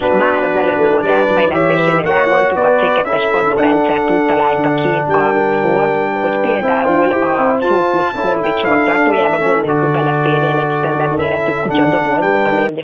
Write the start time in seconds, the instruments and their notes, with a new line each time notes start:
0.00 tuba B3, trombone D4, horn F#4, trumpet B4
0.76 tuba A3
1.01 tuba G3, horn B4, trumpet D5
1.28 tuba F#3
1.51 tuba E3, trombone G4, horn C#5, trumpet E5
1.76 horn B4
2.03 tuba A#3, trombone F#4, horn C#5, trumpet F#5
2.54 tuba B3, horn B4, trumpet D5
3.03 tuba C#4, trombone E4, horn A4, trumpet E5
3.56 tuba D4, trombone D4, trumpet F#5
4.55 tuba D3
5.07 tuba G3, horn A#4, trumpet G5
6.12 horn B4
6.61 tuba C4, trombone E4, horn C5
6.84 tuba D4, trombone F4
7.11 tuba E4, trombone G4
7.37 tuba C4, trombone E4
7.60 tuba F4, trombone F4, trumpet A5
8.14 tuba C#4, trombone E4, horn A4
8.42 trumpet G5
8.64 tuba D4, trumpet F5
8.88 trombone D4
9.11 tuba A3, trumpet E5
9.39 trombone C#4
9.63 tuba D3, trombone F#4, trumpet D5
11.17 tuba C#4, trombone E4, trumpet E5
11.66 trombone D4, tuba D4, trumpet F#5
12.21 tuba G3, horn B4, trumpet G5